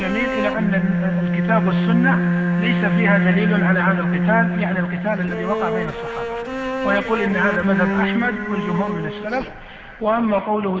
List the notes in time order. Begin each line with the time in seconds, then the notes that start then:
0.00 C4
0.57 F3
5.30 A3
5.89 A#3
6.45 C4
7.02 A#3
7.30 G#3
7.60 G3
8.22 G#3